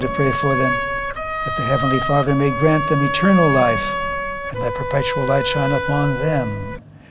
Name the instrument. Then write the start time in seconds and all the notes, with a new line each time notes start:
oboe
0.00 C#5
1.15 D#5
2.26 C#5
4.54 B4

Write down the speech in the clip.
to pray for them, that the Heavenly Father may grant them eternal life and let perpetual light shine upon them.